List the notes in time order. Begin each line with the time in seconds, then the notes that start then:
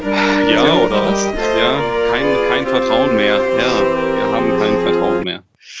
0.00 G3 D4 A#4
0.48 F3
0.89 G3 G4 D#5
1.35 A3 F4 C5
1.72 A#3 A#4
1.79 D5
2.18 B3 G#4
2.62 C4 G4 C5
3.47 E3 C4
3.94 A#4
4.36 F3 G#4
4.83 F4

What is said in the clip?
Ja, Zero oder Trust? ja, kein, kein Vertrauen mehr. Ja, wir haben kein Vertrauen mehr.